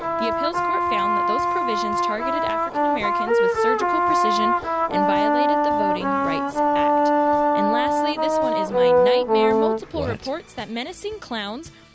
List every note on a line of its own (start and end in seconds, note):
0.00 0.54 E4
0.54 2.17 F4
2.17 2.72 E4
2.73 3.00 D4
3.02 3.27 F4
3.27 3.54 A#4
3.55 3.80 A4
3.80 4.62 F4
4.63 4.90 E4
4.90 6.00 D4
6.00 6.54 C#4
6.54 8.15 D4
8.15 8.70 D#4
8.71 9.26 B3
9.26 9.80 A3